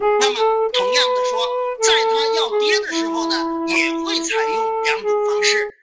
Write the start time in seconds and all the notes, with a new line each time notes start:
0.00 G#4
0.35 A4
0.72 B4
1.77 A4
2.48 G#4
2.86 E4
4.30 A4
4.99 G#4